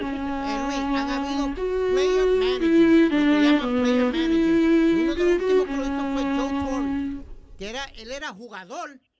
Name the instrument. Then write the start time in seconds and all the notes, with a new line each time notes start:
viola
0.00 C#4
1.57 F#4
2.60 E4
3.10 D4
3.61 B3
4.13 E4
5.16 F4
5.39 F#4
5.65 C#4